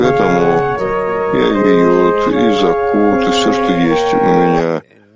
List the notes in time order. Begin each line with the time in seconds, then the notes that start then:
0.00 C#3 G#4 C#5 F5
0.39 F#5
0.77 F#3 A#4 D#5
1.54 G#3 G#4 C5
2.30 C#4 C#5 F5
3.10 C4
3.82 A#3 A#4
3.89 G5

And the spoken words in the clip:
этому и авиют, и закут, и все, что есть у меня,